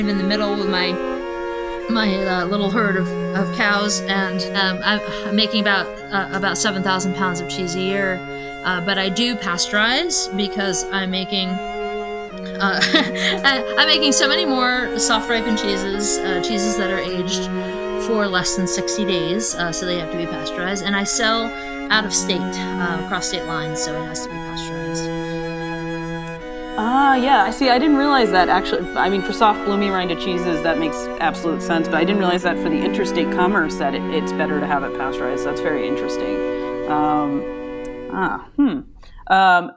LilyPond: <<
  \new Staff \with { instrumentName = "violin" } { \time 4/4 \tempo 4 = 50 cis''2. dis''4~ | dis''4 f''2.~ | f''16 fis''4 f''4 dis''4.~ dis''16~ | dis''16 fis''4 f''4 dis''4 cis''8.~ |
cis''16 dis''4 f''4 fis''4.~ fis''16~ | fis''16 gis''4.~ gis''16 fis''4 e''4 | fis''8 e''8 d''4 cis''4 b'4 | ais'4 b'2. | }
  \new Staff \with { instrumentName = "violin" } { \time 4/4 gis'4 ais'8 c''8 cis''2 | c''4 cis''2.~ | cis''2.~ cis''16 c''8.~ | c''16 ais'4 gis'8 cis''8 ais'4.~ ais'16~ |
ais'16 gis'2 ais'4 b'8.~ | b'2~ b'8 a'8 gis'4 | fis'2~ fis'8 e'8 d'8 e'8 | fis'1 | }
  \new Staff \with { instrumentName = "viola" } { \time 4/4 f'2 gis'4 ais'4 | gis'1~ | gis'16 fis'4 gis'4 ais'4 gis'8.~ | gis'16 cis'8 dis'8 f'4 fis'4 f'8.~ |
f'16 dis'4 cis'2 dis'8.~ | dis'16 e'4.~ e'16 dis'4 e'4 | cis'4 b4 ais4 b4 | cis'4 d'2. | }
  \new Staff \with { instrumentName = "cello" } { \time 4/4 cis'8 c'8 ais4 f4 fis4 | gis4 cis2~ cis16 b8.~ | b16 ais4 gis4 fis4 gis8.~ | gis16 ais8 c'8 cis'8 ais8 fis8 gis8 ais8.~ |
ais16 c'4 cis'4 fis4 b8.~ | b16 e4.~ e16 b4 cis'4 | ais4 b4 fis4 g4 | fis4 b,2. | }
>>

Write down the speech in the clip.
of in the middle with my my uh, little herd of, of cows, and um, I'm, making about uh, about seven thousand pounds of cheese a year. Uh, but I do pasteurize because I'm making uh, I'm making so many more soft ripened cheeses, uh, cheeses that are aged for less than 60 days, uh, so they have to be pasteurized. And I sell out of state, across state lines, so it has to be pasteurized. Ah, uh, yeah. I see. I didn't realize that actually. I mean, for soft, bloomy rinded cheeses, that makes absolute sense. But I didn't realize that for the interstate commerce, that it, it's better to have it pasteurized. That's very interesting. Um, ah, hmm. Um,